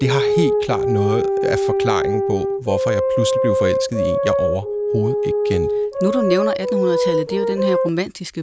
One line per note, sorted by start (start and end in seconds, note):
0.00 0.65 G#4
0.65 2.63 G4
2.66 3.92 C5
3.92 4.58 C#5
4.62 5.92 G#4
5.92 6.58 C#5
6.60 7.26 B4
7.26 7.56 A#4
7.56 7.89 C5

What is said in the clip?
det har helt klart noget af forklaringen på, hvorfor jeg pludselig blev forelsket i en, jeg overhovedet ikke kendte. Nu du nævner 1800-tallet, det er jo den her romantiske